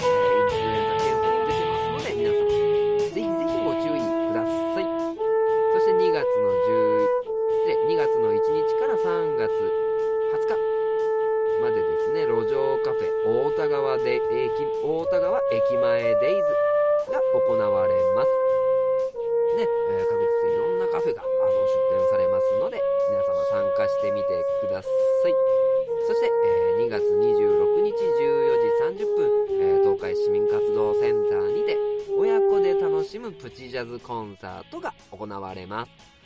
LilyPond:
\new Staff \with { instrumentName = "horn" } { \time 4/4 \tempo 4 = 58 b'8 a'4. gis'4 e'4~ | e'4 a'4 b'4 a'4~ | a'1~ | a'2~ a'8 cis''4 d''8~ |
d''8 c''2 ais'4.~ | ais'8 c''4. cis''2 | c''4 ais'4 gis'4 ais'4 | gis'8 g'8 gis'2 g'4 | }